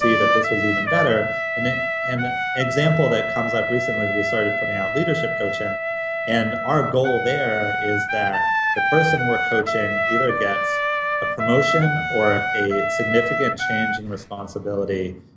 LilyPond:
\new Staff \with { instrumentName = "trumpet" } { \time 4/4 \tempo 4 = 137 d''4 e''4 d''8 e''4.~ | e''4 fis''4 e''2~ | e''1~ | e''1 |
fis''2~ fis''8 g''8 a''4 | g''4 fis''4 e''4. d''8~ | d''2 e''4 fis''4~ | fis''4 e''2 fis''4 | }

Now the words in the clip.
see that this was even better. And an example that comes up recently is we started putting out leadership coaching, and our goal there is that the person we're coaching either gets a promotion or a significant change in responsibility